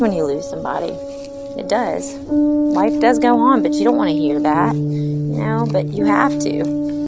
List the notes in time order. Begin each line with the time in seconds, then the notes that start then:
0.00 C#4
2.28 D4
4.52 D3
5.97 D4